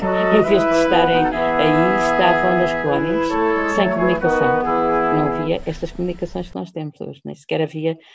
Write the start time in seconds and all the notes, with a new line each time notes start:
0.00 F#3 F#4 A4 D#5
0.42 G#3 E4 B4 E5
0.69 E3
0.87 B3 F#5
1.10 B2 D#4
1.23 A4
1.30 E3 B3 G#4 E5
2.85 E4 B4
3.28 A3 A4 C#5
3.55 G#3
3.75 F#3 A3
3.97 E3 G#4
4.18 D#3 B3 F#4 B4
4.62 E3 E4 G#4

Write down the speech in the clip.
em vez de estarem aí, estavam nas colónias, sem comunicação. não havia estas comunicações que nós temos hoje, nem sequer havia